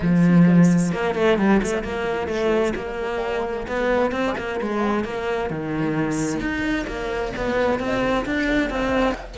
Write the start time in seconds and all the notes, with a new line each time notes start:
0.01 F3
0.92 A#3
1.15 A3
1.37 G3
1.62 A3
1.83 A#3
2.27 A3
2.75 A#3
3.67 B3
4.11 C4
4.37 A#3
4.61 G#3
5.04 A#3
5.50 D#3
6.40 D#4
6.87 A#3
7.36 B3
7.79 C4
8.25 D4
8.70 C4